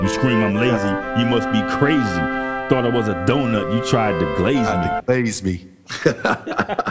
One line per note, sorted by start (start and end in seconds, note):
0.00 0.52 A3
0.00 0.24 E4
0.00 0.51 A4
0.00 0.50 C5
0.24 0.49 F4
0.50 1.01 B3
0.50 0.78 E4
0.50 3.54 G4
0.50 1.00 D5
0.78 1.01 D4
1.00 3.51 C4
1.00 2.01 C4
1.00 4.50 E5
2.02 3.00 C3
3.00 4.00 C4
3.53 4.53 G4
3.53 5.00 C5
4.02 4.52 B3
4.52 5.00 A3
4.52 5.00 A4
4.52 5.00 F5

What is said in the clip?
You scream I'm lazy, you must be crazy. Thought I was a donut, you tried to glaze Tried me. to glaze me.